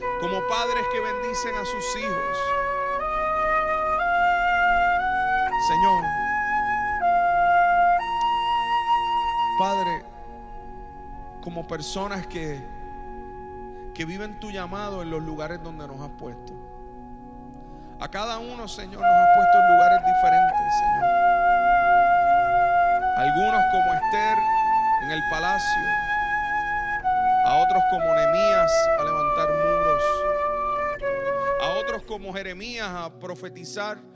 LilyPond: \new Staff \with { instrumentName = "flute" } { \time 4/4 \tempo 4 = 60 b'2 cis''4 dis''4 | f''4 fis''8 ais''8 gis''4 f''4 | ais''2 gis''2~ | gis''1~ |
gis''2. f''4 | fis''8 gis''8 f''2 fis''4 | a''4 gis''2 fis''4 | e''4 d''2 cis''4 | }